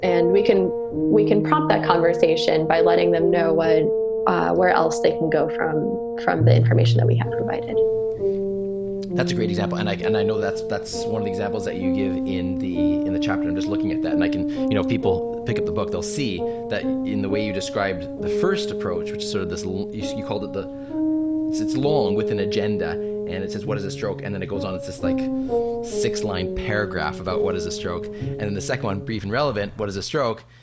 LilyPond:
\new Staff \with { instrumentName = "tuba" } { \time 4/4 \tempo 4 = 66 ais4 dis4 ais4 a8 g8 | a4 ais2 ais,4 | ais8 a8 g4 f4 a4 | ais4 c'4 d'4 dis'8 d'8 |
c'8 ais8 gis4 ais8 c'8 cis'4 | gis2 cis'4 dis'4 | gis2 cis4 cis'8 c'8 | ais8 gis8 fis4 gis4 cis4 | }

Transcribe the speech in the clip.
And we can we can prompt that conversation by letting them know what uh, where else they can go from from the information that we have provided that's a great example, and I and I know that's that's one of the examples that you give in the in the chapter. I'm just looking at that, and I can you know if people pick up the book, they'll see that in the way you described the first approach, which is sort of this you, you called it the it's, it's long with an agenda, and it says what is a stroke, and then it goes on. It's this like six line paragraph about what is a stroke, and then the second one, brief and relevant, what is a stroke?